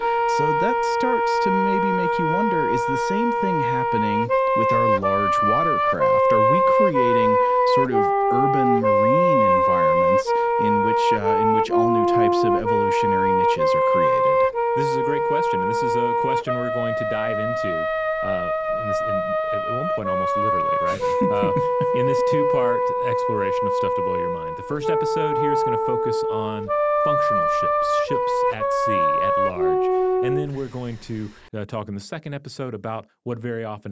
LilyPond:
\new Staff \with { instrumentName = "saxophone" } { \time 4/4 \tempo 4 = 63 ais'1~ | ais'8 c''8. d''4 c''4 b'8.~ | b'16 g'4 c''4. ais'4 a'16~ | a'16 f'4 ais'4 c''4 ais'8.~ |
ais'4~ ais'16 dis''2~ dis''8.~ | dis''4 cis''4 b'2~ | b'2 a'2 | d''4. b'8 cis''4 fis'4 | }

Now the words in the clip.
So that starts to maybe make you wonder is the same thing happening with our large watercraft? Are we creating sort of urban marine environments in which uh, in which all new types of evolutionary niches are created? This is a great question, and this is a question we're going to dive into uh, in this in at one point almost literally right uh, in this two part exploration of stuff to blow your mind. The first episode here is going to focus on functional ships, ships at sea, at large. And then we're going to uh, talk in the second episode about what very often